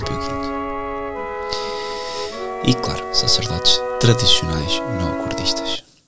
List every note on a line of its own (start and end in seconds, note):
0.00 1.16 C#4
0.00 2.31 G#4
0.00 1.13 C#5
0.00 3.42 E5
1.13 2.31 G#3
1.13 2.28 B4
2.29 3.44 A#3
2.29 4.62 F#4
2.29 3.44 C#5
3.42 4.60 B3
3.42 5.20 B4
3.42 4.58 D#5
4.62 5.75 C#4
4.62 5.75 E4
4.62 5.75 E5
5.20 5.75 A#4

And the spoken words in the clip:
Pio V. E, claro, sacerdotes tradicionais não acordistas.